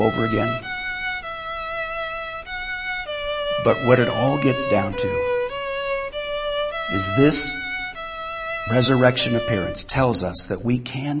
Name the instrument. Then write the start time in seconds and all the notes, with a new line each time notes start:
violin
0.00 E5
0.62 F#5
1.22 E5
2.45 F#5
3.06 D5
3.68 E5
3.99 D5
4.28 C#5
4.92 B4
5.49 C#5
6.12 D5
6.71 E5
7.32 F#5
7.95 E5
9.17 D5